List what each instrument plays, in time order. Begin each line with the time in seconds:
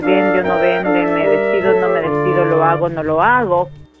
0.00 tuba D4, trombone A4, horn D5, trumpet F5
0.42 tuba C#4, trombone A#4, horn E5, trumpet G5
0.83 tuba D4, trombone A4, horn D5, trumpet F5
1.04 trumpet E5
1.21 tuba G3, trombone A#4
1.63 tuba A3, trombone A4, horn C#5
1.83 trombone G4
2.01 tuba D3, trombone F4, horn A4, trumpet D5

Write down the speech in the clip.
vende o no vende, me decido o no me decido, lo hago o no lo hago?